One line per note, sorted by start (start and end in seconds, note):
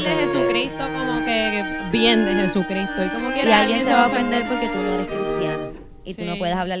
0.00 0.63 A#3
0.00 0.65 F4
0.00 3.18 A#4
0.00 0.63 C#5
0.63 1.26 D#3
0.63 1.91 D#4
0.71 1.92 G5
1.27 1.90 D#4
1.91 2.56 D4
1.91 2.53 F4
1.91 2.54 G#5
2.53 4.42 D#4
2.53 2.87 D#4
2.53 3.80 G5
2.87 3.19 D4
3.18 3.50 C4
3.18 4.44 C5
3.50 3.81 A#3
3.82 4.45 G#3
3.82 5.07 F5
4.44 5.09 A#3
4.44 5.07 D4
4.44 4.75 A#4
4.75 5.06 G#4
5.07 5.74 D#3
5.07 5.71 A#3
5.07 5.72 G4
5.07 5.70 D#5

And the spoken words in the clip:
de. Jesucristo como que bien de Jesucristo. Y como Y quiera alguien se va a ofender porque tú no eres cristiana. Y tú no Sí. puedes hablar